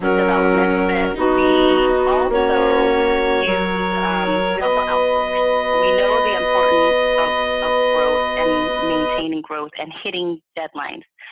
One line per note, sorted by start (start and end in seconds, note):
0.00 1.15 F#3
0.00 1.14 C#4
0.00 1.15 F#4
0.00 1.17 A#4
1.14 2.28 B3
1.14 2.29 D#4
1.14 2.31 D#4
1.14 2.32 F#4
2.28 3.44 A#3
2.28 3.46 C#4
2.28 3.46 F#4
2.28 4.60 C#5
3.46 4.61 F#3
3.46 9.23 F#4
3.46 4.59 A#4
4.59 9.23 B3
4.59 9.21 B4
4.59 9.21 D#5